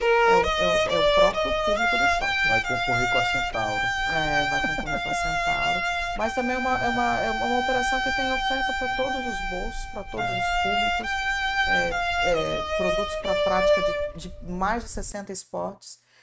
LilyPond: \new Staff \with { instrumentName = "violin" } { \time 4/4 \tempo 4 = 136 ais'4 dis''4 d''4 dis''4 | f''4 g''4 f''2 | g''2. f''4~ | f''2 g''2~ |
g''1~ | g''2. f''4~ | f''4 g''2 f''4 | dis''2 d''2 | }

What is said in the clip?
é o, é o, é o próprio público do shopping. Vai concorrer com a Centauro. É, vai concorrer com a Centauro. Mas também é uma, é uma, é uma operação que tem oferta para todos os bolsos, para todos é. os públicos, é, é, produtos para prática de, de mais de 60 esportes.